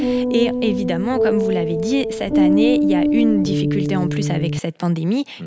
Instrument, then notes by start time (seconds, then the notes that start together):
tuba
0.00 B3
1.12 A3
2.29 D4
3.44 D3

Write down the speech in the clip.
Et évidemment, comme vous l'avez dit, cette année, il y a une difficulté en plus avec cette pandémie, mmh.